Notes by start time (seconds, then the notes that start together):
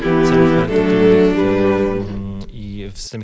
0.00 E3 B3 E4 G4
0.68 F#3 A3 D4 A4
1.34 G3 B4